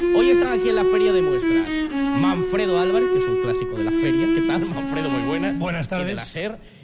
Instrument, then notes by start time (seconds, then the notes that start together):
viola
0.00 F4
0.47 F#4
1.41 E4
1.65 D#4
1.90 C#4
2.34 F#4
3.76 E4
4.72 C#4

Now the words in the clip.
Hoy están aquí en la feria de muestras Manfredo Álvarez, que es un clásico de la feria. ¿Qué tal, Manfredo? Muy buenas. Buenas tardes. Y de la SER.